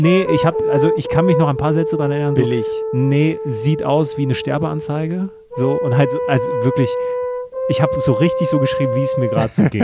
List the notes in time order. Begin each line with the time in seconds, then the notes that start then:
0.02 C#5
0.25 B4
0.52 A4
1.04 B4
1.52 A4
5.50 B4
7.52 C5